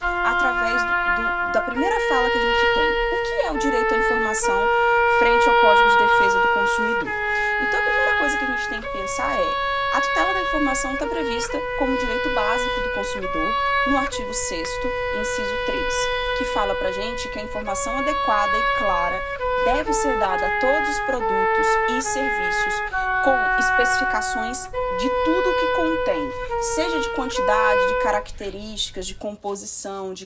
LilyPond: \new Staff \with { instrumentName = "oboe" } { \time 4/4 \tempo 4 = 68 f'2 ais'2 | a'4 ais'2. | gis'2 cis''2~ | cis''8 ais'8 b'2 cis''4 |
b'1 | cis''2 b'8 a'8 gis'4 | a'4 gis'4 fis'2 | b'2 ais'4 b'4 | }